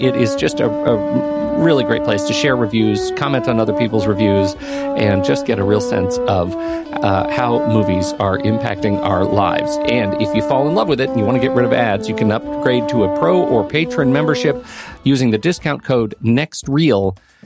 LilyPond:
\new Staff \with { instrumentName = "horn" } { \time 4/4 \tempo 4 = 131 cis'4 d'2.~ | d'2 fis'4 e'4 | d'8 cis'8 d'4 cis'2 | b2 e'4 d'4~ |
d'2 cis'4 d'4~ | d'1 | c'2 a4 d'4~ | d'2 b2 | }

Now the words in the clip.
It is just a, a really great place to share reviews, comment on other people's reviews, and just get a real sense of uh, how movies are impacting our lives. And if you fall in love with it and you want to get rid of ads, you can upgrade to a pro or patron membership using the discount code NEXTREEL.